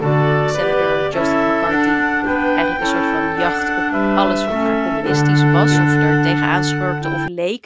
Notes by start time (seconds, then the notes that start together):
0.00 D3 F#4 A4 D5
0.53 B3 G4 B4
1.11 C#4 E4 A4 E5
1.66 D4 F#5
2.24 B3 B4 G5
2.77 C#4 E4 A4
3.35 D4 F#5
3.91 G3 B4 E5
4.49 A3 C#4 A4
5.01 D4 F#5
5.07 D3
7.00 E4 G5